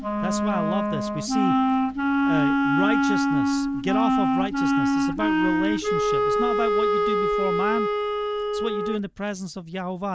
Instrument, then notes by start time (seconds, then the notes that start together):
clarinet
0.00 G#3
1.27 C4
1.94 C#4
3.84 C4
4.50 C#4
5.15 D#4
5.81 G#4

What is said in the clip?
That's why I love this. We see uh, righteousness. Get off of righteousness. It's about relationship. It's not about what you do before man. It's what you do in the presence of Yahovah.